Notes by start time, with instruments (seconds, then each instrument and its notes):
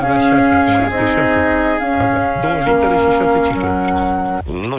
0.00 bassoon C#4, clarinet C#4, oboe G#4, flute F5
0.90 bassoon C4, clarinet D#4, flute D#5
1.79 clarinet C#4, bassoon C#4, flute F5
2.64 bassoon A#3, oboe A#4
3.54 bassoon F#3, flute F#5